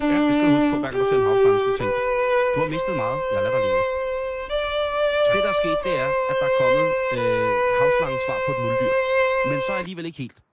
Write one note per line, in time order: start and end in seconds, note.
0.00 0.86 D4
0.92 1.79 G4
1.79 2.69 B4
2.71 4.49 C5
4.49 5.82 D5
5.82 7.16 C5
7.16 8.05 B4
8.05 9.84 C5